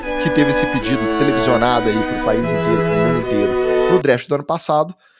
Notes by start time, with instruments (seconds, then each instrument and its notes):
0.00 cello B3, viola D4, violin B4 G#5
0.81 cello A3, viola E4, violin C#5 F#5
1.61 cello B3, viola D#4, violin B4
2.41 cello E3, viola G#4, violin E5
3.21 cello B3, viola F#4, violin D#5
3.62 violin A4